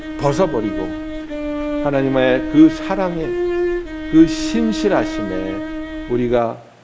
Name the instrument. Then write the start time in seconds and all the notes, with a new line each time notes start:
viola
0.00 D#4
1.29 D4
1.92 D#4
3.21 F4
3.85 D#4